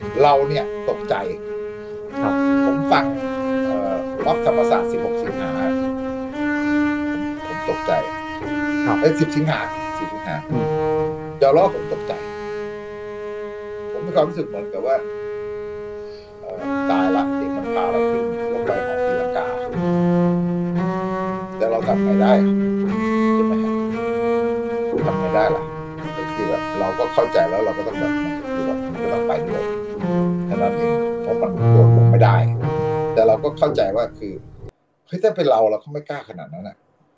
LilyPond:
\new Staff \with { instrumentName = "double bass" } { \time 4/4 \tempo 4 = 57 gis2 cis'4 c'4 | ais4 c'4 d'4 dis'4 | d'4 dis'4 dis4 gis4~ | gis2.~ gis8. cis'16~ |
cis'8. ais4 b4 f4 fis16~ | fis8. g4 a4 ais4 dis16~ | dis8. dis'4.~ dis'16 d'8 c'8 ais8 | gis8 f8 ais4 ais,4 dis4 | }